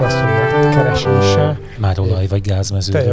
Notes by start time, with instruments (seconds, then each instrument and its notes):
0.00 double bass C3, trombone E4, oboe G4, violin B4
0.26 violin A4
0.51 double bass D3, trombone D4
0.74 oboe F#4
0.88 trombone C4
1.00 double bass G2, trombone B3, oboe D4, violin G4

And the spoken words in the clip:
azt, hogy megkeresése. Már olaj vagy gázmezőről